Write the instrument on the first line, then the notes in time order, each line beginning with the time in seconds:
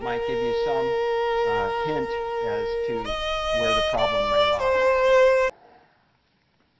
violin
0.00 A#4
3.05 D#5
3.98 D5
4.59 C5